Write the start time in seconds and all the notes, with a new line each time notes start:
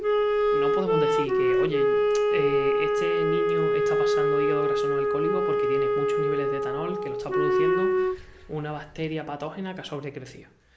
0.00 G#4
0.84 A4
1.26 F#4
1.68 G#4
7.28 F#4